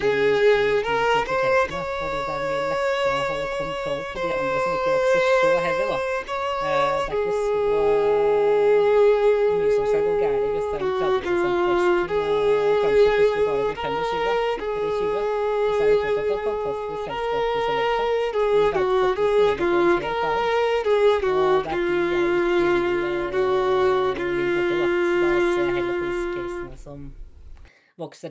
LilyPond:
\new Staff \with { instrumentName = "violin" } { \time 4/4 \tempo 4 = 72 gis'4 ais'8 c''8 cis''2~ | cis''4 c''2~ c''8 cis''8~ | cis''8 gis'2.~ gis'8~ | gis'4 fis'8 f'4 gis'4.~ |
gis'8 ais'4 gis'2~ gis'8~ | gis'8 ais'4. gis'8 fis'8 gis'8 f'8 | ais'4 gis'8 fis'8 f'2 | fis'4 f'2. | }